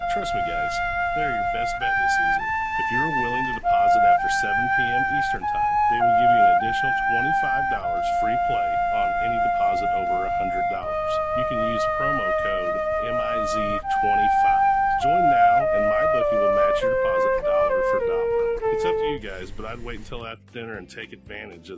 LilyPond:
\new Staff \with { instrumentName = "flute" } { \time 4/4 \tempo 4 = 100 f''2. g''4 | a''2 f''4 g''4~ | g''4 gis''4 f''4 g''4~ | g''4 f''2.~ |
f''2 dis''2~ | dis''2. g''4~ | g''4 f''4 dis''4 d''4 | c''4 d''8 c''8 ais'4 a'4 | }